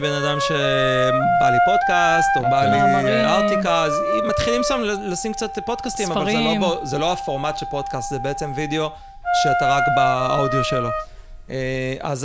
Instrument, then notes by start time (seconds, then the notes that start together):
flute
0.00 C#5
0.60 D#5
1.20 F5
1.80 G5
2.42 F5
3.01 D#5
3.64 D5
4.85 G5
9.24 F5
10.14 D#5